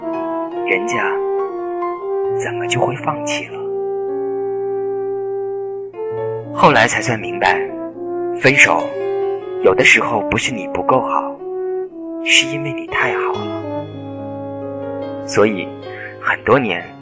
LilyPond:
\new Staff \with { instrumentName = "horn" } { \time 4/4 \tempo 4 = 121 e'4 f'4 g'4 f'4 | g'4 f'4 d'4 g'4~ | g'1 | a'4 d'4 e'8 f'8 g'8 e'8 |
f'4 d'4 g'4 fis'4 | d'4 cis'2 fis'4 | e'2 fis'4 e'8 d'8 | cis'1 | }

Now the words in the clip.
人家怎么就会放弃了？后来才算明白，分手有的时候不是你不够好。是因为你太好了，所以很多年